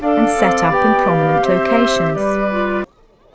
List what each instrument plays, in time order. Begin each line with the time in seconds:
0.00 bassoon D4, clarinet A4, oboe D5, flute F5
0.36 bassoon C4
0.69 bassoon B3, clarinet G4, flute G5
1.08 flute F5
1.41 bassoon C4, oboe C5, flute E5
2.14 bassoon G3, oboe B4, flute D5
2.51 clarinet F4